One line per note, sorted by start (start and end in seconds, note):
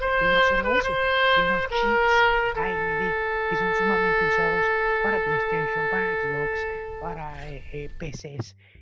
0.00 0.63 C5
0.63 0.83 B4
0.83 1.68 C5
1.70 2.55 A#4
2.55 7.20 A4